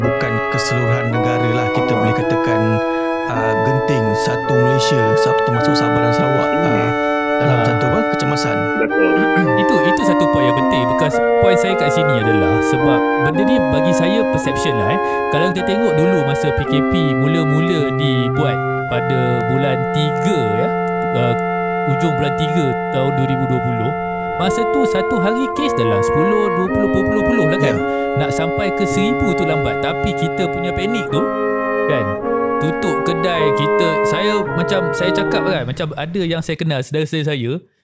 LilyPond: <<
  \new Staff \with { instrumentName = "trumpet" } { \time 4/4 \tempo 4 = 54 e''4 fis''4 gis''4 a''4~ | a''4 fis''2. | g''8 a''8 ais''4 f''4 g''4 | gis''2 g''4 e''4~ |
e''8 f''2.~ f''8~ | f''2. cis''4 | dis''4 f''2. | dis''4 cis''4 c''4 ais'4 | }
  \new Staff \with { instrumentName = "horn" } { \time 4/4 cis''4 b'2 a'4 | cis''4 d''2. | ais'8 c''8 d''8 dis''8 d''8 c''8 ais'4 | c''4 gis'4 cis''4 c''4~ |
c''1~ | c''2. ais'4 | gis'1~ | gis'4. g'8 gis'4. g'8 | }
  \new Staff \with { instrumentName = "trombone" } { \time 4/4 gis'4 fis'4 e'2 | a'1 | g'4 f'4 ais'8 gis'8 g'8 f'8 | dis'4 f'4 ais'4 g'4~ |
g'4 a'2.~ | a'2 f'2 | dis'4 cis'2. | c'4 cis'4 dis'4 e'8 dis'16 cis'16 | }
  \new Staff \with { instrumentName = "tuba" } { \time 4/4 cis'4 dis'4 e'4 cis'4 | a4 d'2. | dis'4 d'8 c'8 ais4 dis'8 d'8 | c'4 cis'4 ais4 c'4 |
c4 f2.~ | f2 a4 ais4 | c'4 cis'4 cis2 | gis4 ais4 gis4 cis8 dis8 | }
>>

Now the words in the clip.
bukan keseluruhan negara lah kita Ah. boleh katakan uh, genting satu Malaysia termasuk Sabah dan Sarawak Hmm. uh, dalam Ah. satu apa kecemasan. betul Itu itu satu point yang penting because point saya kat sini adalah sebab benda ni bagi saya perception lah eh. Kalau kita tengok dulu masa PKP mula-mula dibuat pada bulan 3 ya, uh, ujung bulan 3 tahun 2020, masa tu satu hari kes dalam 10, 20, puluh-puluh lah kan. Ya. Nak sampai ke 1000 tu lambat tapi kita punya panik tu kan tutup kedai kita saya macam saya cakap kan macam ada yang saya kenal saudara-saudara saya